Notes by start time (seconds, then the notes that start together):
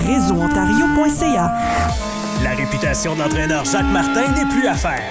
0.00 C4
0.37 D4
1.16 A#3
1.96 G#3
3.18 D#4
3.63 C#4